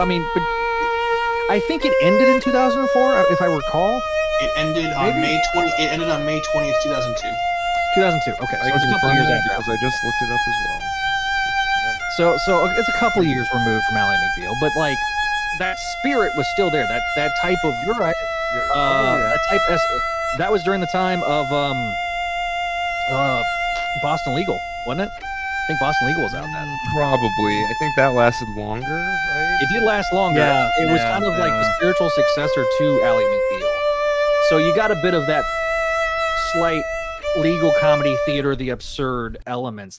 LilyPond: \new Staff \with { instrumentName = "violin" } { \time 4/4 \tempo 4 = 50 ais'4. c''8 cis''4 dis''4 | f''4 dis''4 f''4 g''4 | gis''4 g''4 f''4 g''4 | gis''4 f''2 e''4~ |
e''4 f''2.~ | f''4 g''4 a''2 | g''4 f''4 e''8 d''8 c''4 | d''4 e''2 d''4 | }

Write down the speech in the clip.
I mean, but I think it ended in 2004, uh, if I recall. It ended on May 20. It ended on May 20th, 2002. 2002. Okay, so can it's a couple years after. because I just looked it up as well. So so it's a couple years removed from Ally McBeal, but like that spirit was still there. That that type of you're right You're- uh that. that type as that was during the time of um uh Boston Legal, wasn't it? I think Boston Legal was out then. Mm, Probably. I think that lasted longer, right? It did last longer. Yeah, it was yeah, kind of like yeah. the spiritual successor to Ally McBeal. So you got a bit of that slight legal comedy theater, the absurd elements